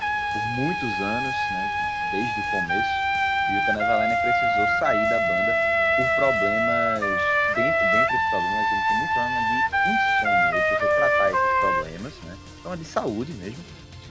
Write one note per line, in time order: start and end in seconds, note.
0.00 2.68 G#5
2.68 3.76 G5
3.79 4.84 F5
4.84 7.00 E5
7.00 7.54 D5
7.55 8.08 E5
8.08 9.70 A5
9.71 10.25 G5
10.25 10.52 F5
10.52 10.79 D#5
10.79 11.32 D5
11.32 11.86 C5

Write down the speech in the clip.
Por muitos anos, né? Desde o começo, o Yuka Nevalainen precisou sair da banda por problemas, dentre, dentre os problemas, ele tem muito problema de insônia, ele precisou tratar esses problemas, né? Problema de saúde mesmo,